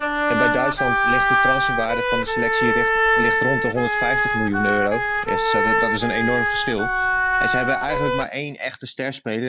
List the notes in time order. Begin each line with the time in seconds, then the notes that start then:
0.00 D4
0.77 G4
1.88 B4
2.26 A4
3.75 G#4
4.52 F#4
4.89 G#4
5.26 A4
5.99 G#4
6.77 F#4
7.88 B4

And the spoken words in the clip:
En bij Duitsland ligt de transferwaarde van de selectie ligt, ligt rond de 150 miljoen euro. Dus dat, is een enorm verschil. En ze hebben eigenlijk maar één echte sterspeler.